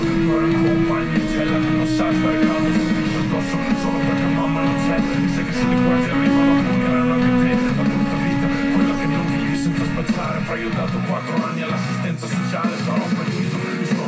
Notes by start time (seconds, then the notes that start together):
0.00 E4
1.09 D#4
3.28 C#4
5.53 B3
6.11 C#4
6.64 B3
7.77 C#4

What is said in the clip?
Tu eri un compagno in cella che non sa stare calmo Subisce addosso solo perché mamma non c'è. E sai che se le guardie arrivano puniranno anche te. La brutta vita, quella che non vivi senza spacciare. Fra io ho dato 4 anni all'assistenza sociale Sarò un